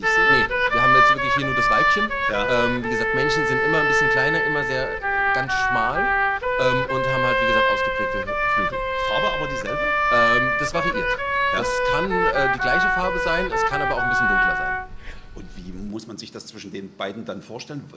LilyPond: \new Staff \with { instrumentName = "oboe" } { \time 4/4 \tempo 4 = 129 a'4 b'8 d''4 cis''8 d''4~ | d''8 cis''8 b'4 a'2~ | a'2~ a'8. g'4 fis'16~ | fis'8. g'4 b'4 c''4~ c''16~ |
c''4.~ c''16 d''4 c''4~ c''16~ | c''8. d''2~ d''16 cis''8 b'8 | cis''4 b'4 a'8 g'8 fis'4 | b'4 a'8 g'8 fis'2 | }